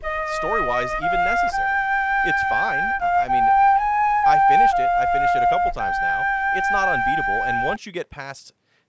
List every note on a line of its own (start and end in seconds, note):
0.02 1.01 D#5
1.01 1.51 F5
1.51 3.00 G5
3.00 3.25 F5
3.27 3.77 G5
3.77 4.25 G#5
4.25 4.72 G5
4.72 5.72 F5
5.77 7.76 G5